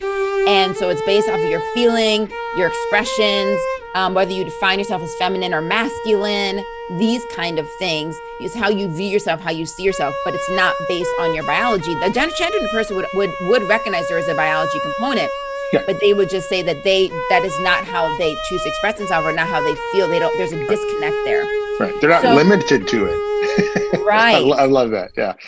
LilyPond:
\new Staff \with { instrumentName = "violin" } { \time 4/4 \tempo 4 = 79 g'4 a'2 ais'4 | c''4 ais'2.~ | ais'1~ | ais'4 cis''4. b'8 cis''8 ais'8 |
dis''4 cis''2.~ | cis''2~ cis''8 b'8 cis''8 ais'8 | dis''4 cis''8 b'8 ais'4 gis'4~ | gis'4 ais'4 gis'2 | }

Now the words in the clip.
And so it's based off of your feeling, your expressions, um, whether you define yourself as feminine or masculine, these kind of things is how you view yourself, how you see yourself, but it's not based on your biology. The gender person would, would, would recognize there is a biology component, yeah. but they would just say that they that is not how they choose to express themselves or not how they feel. They don't. There's a disconnect there. Right. They're not so, limited to it. Right. I, I, love that. Yeah.